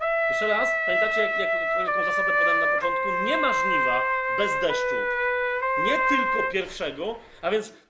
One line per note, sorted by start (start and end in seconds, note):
0.00 1.86 E5
1.86 2.80 D5
2.81 4.68 C5
4.68 5.61 B4
5.61 6.55 C5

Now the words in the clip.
Jeszcze raz, pamiętacie, jak, jak, jaką zasadę podałem na początku? Nie ma żniwa bez deszczu. Nie tylko pierwszego, a więc,